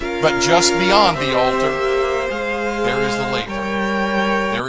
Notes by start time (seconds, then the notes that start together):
0.00 C#4 F4 A#4 F5
1.13 C4 G4 C5 E5
1.70 A#3
2.29 G#3 G#4 F5
3.44 G3 A#4 C#5 G5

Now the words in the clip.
But just beyond the altar, there is the laver, there